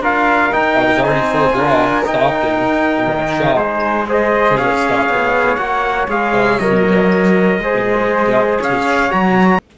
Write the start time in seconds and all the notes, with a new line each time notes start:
0.00 D4 F4 A#4 F5
0.51 D#4 G5
1.03 C4 C5 G#5
1.52 D4 F4 A#4
2.05 D#4 G5
3.06 D#3
3.55 G#3 G#4 C5
4.08 G#4 C5 D#5
4.57 C#4 C#5 F5
5.09 B3
5.55 A#3 F#4 F#5
6.08 G#3 G#4 F5
6.59 F#3 A#4 D#5
7.58 G#3 G#4 C5
8.60 C#4 C#5 F5
9.10 F#3 F#4 A#5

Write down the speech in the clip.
I, I was already full draw. Stopped him, and when I shot, because I stopped him, I think oh, he ducked, and when he ducked, his his